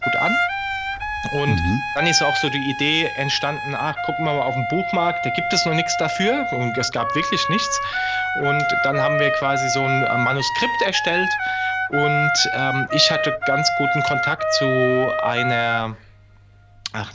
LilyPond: \new Staff \with { instrumentName = "trumpet" } { \time 4/4 \tempo 4 = 121 f''4 g''4 gis''2 | g''4 gis''2. | f''1~ | f''2 cis''2 |
fis''4 f''4 dis''4 f''4~ | f''4 ais''4 gis''4 fis''4 | f''4 fis''4 dis''4 f''4~ | f''4 dis''2 f''4 | }